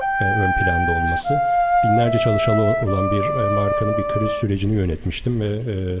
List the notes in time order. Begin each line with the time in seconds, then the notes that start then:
0.00 G5
1.23 F5
2.04 E5
2.85 D5